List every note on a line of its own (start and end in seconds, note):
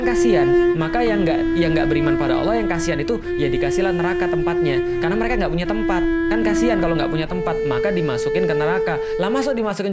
0.00 0.79 F4
0.79 3.22 E4
3.23 5.63 F4
5.63 7.25 E4
7.28 9.71 A4